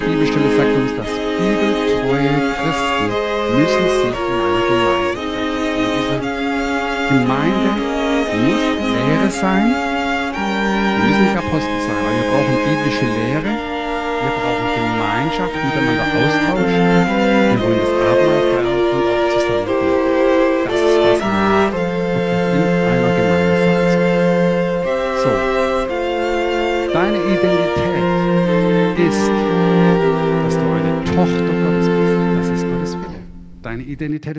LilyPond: <<
  \new Staff \with { instrumentName = "violin" } { \time 4/4 \tempo 4 = 58 gis'4 dis''4 f''4 dis''4 | cis''4 dis''4 f''4 dis''4~ | dis''4 f''4 g''4 gis''4~ | gis''4 f''2 g''4 |
f''4 dis''4 d''4 c''4 | d''8 e''8 f''2. | e''4 f''4 d''4 c''4 | ais'2 a'2 | }
  \new Staff \with { instrumentName = "violin" } { \time 4/4 dis'4 gis'4. cis''8 c''4 | ais'4 gis'2.~ | gis'2 ais'4 c''4~ | c''4 ais'2. |
a'8 b'8 c''4 ais'4 g'4 | a'8 ais'8 c''2.~ | c''2~ c''8 ais'4 a'8 | g'2 f'2 | }
  \new Staff \with { instrumentName = "viola" } { \time 4/4 c'4 dis'4 cis'8 gis'4 fis'8 | f'4 dis'4 cis'4 c'8 cis'8 | dis'8 c'8 cis'2 dis'4~ | dis'4 d'2 dis'8 d'8 |
c'4 f'2 e'4 | f'8 g'8 a'2. | g'4 f'2~ f'8 dis'8 | d'4 c'2. | }
  \new Staff \with { instrumentName = "cello" } { \time 4/4 gis4 c'4 cis'4 gis4 | ais4 c'4 cis'4 gis8 ais8 | c'8 gis8 cis'4 g4 gis4~ | gis4 ais2 dis4 |
f8 g8 a4 ais2 | a8 g8 f2. | c'4 a4 ais4 f4 | g8 f8 e4 f2 | }
>>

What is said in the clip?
Bibelstelle sagt uns, dass bibeltreue Christen müssen sich in einer Gemeinde treffen. Und in dieser Gemeinde muss Lehre sein. Wir müssen nicht Apostel sein, aber wir brauchen biblische Lehre. Wir brauchen Gemeinschaft, miteinander Austausch. Wir wollen das Abendmahl feiern und auch zusammen beten. Das ist, was in einer, wirklich in einer Gemeinde sein soll. So. Deine Identität ist, dass du eine Tochter Gottes bist. Das ist Gottes Wille. Deine Identität